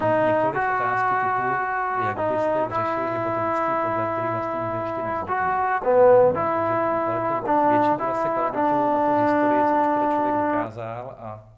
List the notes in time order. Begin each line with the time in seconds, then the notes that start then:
0.00 D#4
0.54 F#4
2.16 D#4
2.70 E4
5.28 F#4
5.84 B3
6.34 E4
7.46 D4
7.98 E4
8.53 D4